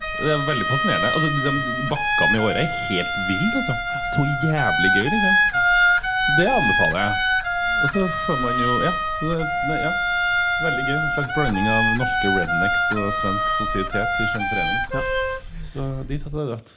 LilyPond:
\new Staff \with { instrumentName = "oboe" } { \time 4/4 \tempo 4 = 125 dis''1 | gis''4 f''2.~ | f''4. fis''4 gis''4 f''8~ | f''8 fis''4 gis''4 fis''4 f''8~ |
f''8 dis''2. f''8~ | f''2.~ f''8 fis''8 | gis''4 fis''4 f''4 dis''4~ | dis''4 f''4 g''4 c''4 | }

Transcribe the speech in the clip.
Det er veldig fascinerende. Altså, de, de bakkene i året er helt ville. Altså. Så jævlig gøy, liksom. Så det anbefaler jeg. Og så får man jo Ja. Så det, ja. Veldig gøy. En slags blanding av norske rednecks og svensk sosietet i skjønn forening. Ja. Så dit hadde jeg dratt.